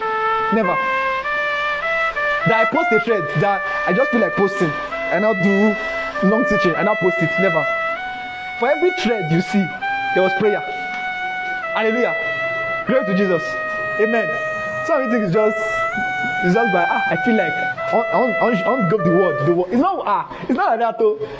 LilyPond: \new Staff \with { instrumentName = "trumpet" } { \time 4/4 \tempo 4 = 98 a'4 c''4 d''4 e''8 d''8 | e''8 f''8 d''2. | e''2 d''4 e''4~ | e''4 fis''2. |
g''4 fis''2 e''4~ | e''4 dis''2.~ | dis''4 e''4 fis''4 g''4 | fis''4 e''2 d''4 | }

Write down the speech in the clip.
Never. That I post a thread that I just feel like posting and I'll do long teaching and I'll post it. Never. For every thread you see, there was prayer. Hallelujah. Glory to Jesus. Amen. Some think it's just it's just by ah, I feel like I want, I want, give the word. The word. It's not ah, it's not like that though.